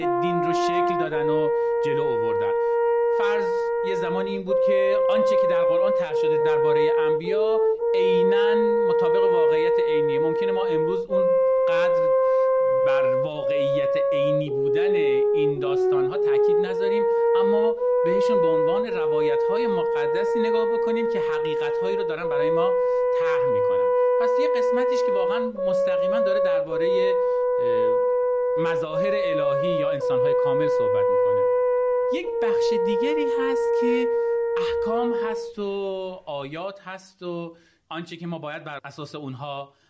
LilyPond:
\new Staff \with { instrumentName = "horn" } { \time 4/4 \tempo 4 = 54 f'4 ais'2. | c''4. ais'4 a'8 ais'4~ | ais'2 c''2 | cis''4 gis'4 fis'8 gis'8 ais'4 |
b'4 ais'2. | b'2. cis''4 | b'2 cis''4 b'4~ | b'4 ais'2. | }